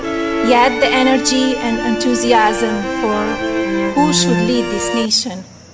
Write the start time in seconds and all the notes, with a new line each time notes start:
0.00 C#4 E4 A4 E5
0.57 D4 F#5
1.13 A5
1.69 F4 D5
2.27 A#3 G5
2.82 C4 E4 C5
3.07 A#3 D4
3.39 A3 E4
3.65 G3
3.92 F3 F4 A5
4.50 A#3 D5 A#5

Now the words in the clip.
Yet the energy and enthusiasm for who should lead this nation,